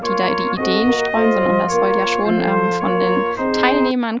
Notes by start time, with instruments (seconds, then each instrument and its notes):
0.00 tuba A#3, trombone F4, horn A#4, trumpet C#5
0.56 tuba C4, trombone F#4, horn A4, trumpet D#5
0.85 tuba A#3, horn A#4
1.13 tuba A3, trombone F4, horn C5
1.43 tuba F3
1.67 tuba A#3, horn A#4, trumpet C#5
2.25 tuba F3, horn A4, trumpet C5
2.79 tuba A#3, horn A#4, trumpet C#5
3.36 tuba C4, trombone D#4, horn G#4, trumpet C5